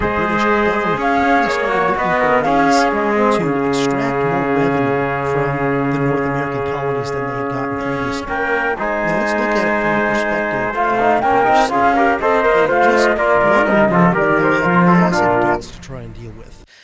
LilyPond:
<<
  \new Staff \with { instrumentName = "flute" } { \time 4/4 \tempo 4 = 123 dis''2 f''4 cis''4 | dis''4 f''4 dis''4 f''4~ | f''1~ | f''1~ |
f''4 g''4 gis''2~ | gis''2 f''4 g''4 | f''4 dis''4 f''8 dis''8 d''4 | dis''4 d''8 c''4. ais'4 | }
  \new Staff \with { instrumentName = "trumpet" } { \time 4/4 c''2 cis''2 | b'8 ais'8 gis'2.~ | gis'1~ | gis'1~ |
gis'4 ais'4 c''2~ | c''2. ais'4 | gis'8 ais'8 c''4 f'4 ais'4~ | ais'8 a'8 ais'4. a'8 f'4 | }
  \new Staff \with { instrumentName = "trombone" } { \time 4/4 gis'2.~ gis'8 fis'8~ | fis'4 cis'4. c'8 cis'4~ | cis'1~ | cis'1~ |
cis'2 dis'2~ | dis'2 f'8 dis'8 cis'8 dis'8 | f'8 g'8 a'8 ais'8 c''4 f'4 | dis'8 f'8 g'4 f'8. dis'16 d'4 | }
  \new Staff \with { instrumentName = "cello" } { \time 4/4 gis2 cis'4 ais4 | b4 cis'4 gis4 cis4~ | cis1~ | cis1 |
cis'4 ais4 gis2~ | gis2 a4 ais8 c'8 | cis'4 c'8 ais8 a4 ais8 gis8 | g8 f8 dis4 f4 ais,4 | }
>>